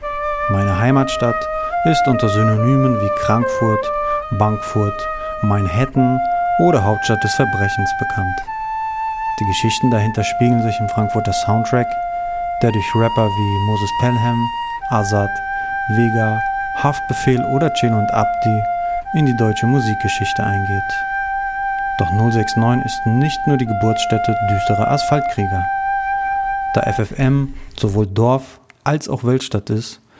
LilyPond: \new Staff \with { instrumentName = "flute" } { \time 4/4 \tempo 4 = 71 d''4 dis''4 f''8 dis''8 d''4 | c''8 d''8 dis''2 f''4 | g''2 a''2 | f''2. ais''4~ |
ais''4. g''2~ g''8~ | g''8 f''2 g''4.~ | g''1 | f''2 g''2 | }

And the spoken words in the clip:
Meine Heimatstadt ist unter Synonymen wie Frankfurt, Bankfurt, Manhattan oder Hauptstadt des Verbrechens bekannt. Die Geschichten dahinter spiegeln sich im Frankfurter Soundtrack, der durch Rapper wie Moses Pelham, Azad, Vega, Haftbefehl oder Chill und Abdi in die deutsche Musikgeschichte eingeht. Doch 069 ist nicht nur die Geburtsstätte düsterer Asphaltkrieger. Da FFM sowohl Dorf als auch Weltstadt ist,